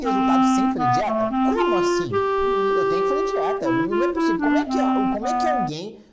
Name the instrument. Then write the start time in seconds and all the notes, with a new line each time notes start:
clarinet
0.03 C4
0.76 B3
1.05 A3
1.30 C4
1.55 F4
2.10 G4
3.61 E4
3.88 F4
4.13 E4
4.38 D4
4.66 C4
5.19 B3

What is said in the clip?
resultado sem fazer dieta? Como assim? Uhum. Eu tenho que fazer dieta. Não é possível. Como é que, como é que alguém.